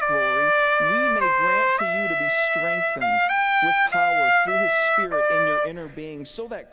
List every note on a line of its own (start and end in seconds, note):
0.00 1.20 D5
1.20 1.78 C5
1.78 2.98 E5
3.00 3.29 F5
3.29 3.89 G5
3.91 4.46 F5
4.46 5.06 E5
5.11 5.71 D5